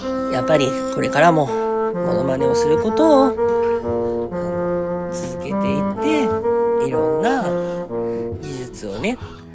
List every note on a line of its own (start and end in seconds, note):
0.00 1.43 C4
1.46 1.92 A3
1.92 2.37 F3
2.37 2.85 A#3
2.86 3.33 A3
3.36 3.80 A#3
3.80 4.28 A#2
4.30 5.49 F3
5.49 5.95 G3
5.95 6.41 A3
6.41 6.89 A#3
6.89 7.37 D#3
7.39 7.87 F3
7.87 8.34 A#2